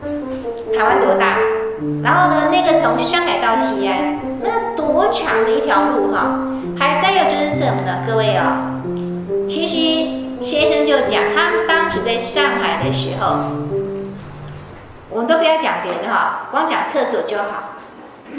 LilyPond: \new Staff \with { instrumentName = "tuba" } { \time 4/4 \tempo 4 = 136 d'8 c'8 ais8 a8 g4 a4 | d4 d'4 e'4 f'4 | c'4 d'8 c'8 ais4 c'8 ais8 | a4 d'4 c'4 f4 |
g4 c2 c'4 | f4 g4 c'4. b8 | a4 gis4 a8 g8 fis4 | g4 c4 d4 g4 | }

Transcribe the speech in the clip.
台湾多大？然后呢，那个从上海到西安，那多长的一条路哈？还再有就是什么呢？各位啊，其实先生就讲，他们当时在上海的时候，我们都不要讲别的哈，光讲厕所就好。